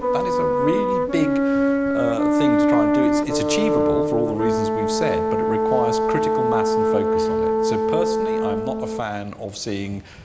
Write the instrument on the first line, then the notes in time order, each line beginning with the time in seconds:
bassoon
0.00 B3
1.07 C#4
2.16 D4
3.27 D3
4.36 A3